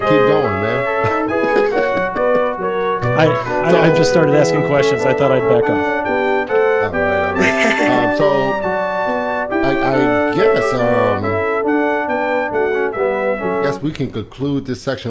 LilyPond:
<<
  \new Staff \with { instrumentName = "trumpet" } { \time 4/4 \tempo 4 = 139 dis''4 e''2 gis''4 | fis''4 d''4 cis''4 d''8 cis''8 | b'2 e''2~ | e''4 fis''4 g''4 fis''4 |
g''4 a''2 ais''4 | a''2 g''4 fis''4 | e''4 d''4 e''4 fis''4 | g''4 fis''4 e''2 | }
  \new Staff \with { instrumentName = "horn" } { \time 4/4 c''4 cis''2 b'4 | cis''4 b'4 ais'4 b'4 | fis'4 e'8 fis'8 gis'4 a'4~ | a'2 g'4 c''4 |
d''4 e''4 d''2~ | d''2~ d''8 cis''8 d''4 | cis''4 b'4 a'2 | b'4 fis'4 b'4 a'4 | }
  \new Staff \with { instrumentName = "trombone" } { \time 4/4 gis'2 a'4 gis'4 | fis'2.~ fis'8 e'8 | d'8 cis'8 b2 cis'8 d'8 | e'8 cis'8 d'2 a'4 |
g'2 fis'4 g'4 | fis'2 g'4 a'4~ | a'8 g'8 fis'4 e'4 d'4~ | d'4. cis'8 b4 cis'4 | }
  \new Staff \with { instrumentName = "tuba" } { \time 4/4 gis4 cis'4. dis'8 e'8 gis8 | ais8 fis8 b4 fis4 b,4 | b8 a8 gis8 fis8 e4 a8 b8 | cis'8 a8 d'8 cis'8 b4 a4 |
b4 c'4 d'4 g4 | fis4 b4 e'4 d'4 | a4 b4 cis'4 d'4 | b4 a4 g4 fis4 | }
>>